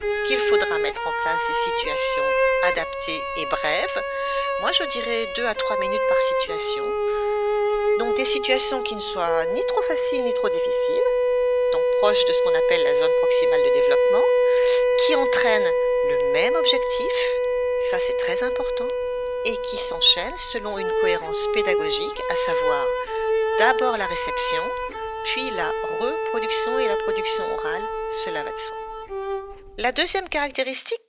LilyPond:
\new Staff \with { instrumentName = "violin" } { \time 4/4 \tempo 4 = 65 gis'4 ais'4 c''4 cis''4~ | cis''2 c''4 gis'4~ | gis'2 b'2~ | b'1~ |
b'1~ | b'2~ b'8 a'8 gis'4 | b'4 a'4 b'4 a'4~ | a'2.~ a'8 g'8 | }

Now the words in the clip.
qu'il faudra mettre en place des situations adaptées et brèves. Moi, je dirais deux à trois minutes par situation. Donc des situations qui ne soient ni trop faciles ni trop difficiles, donc proches de ce qu'on appelle la zone proximale de développement, qui entraînent le même objectif, ça c'est très important, et qui s'enchaînent selon une cohérence pédagogique, à savoir d'abord la réception, puis la reproduction et la production orale, cela va de soi. La deuxième caractéristique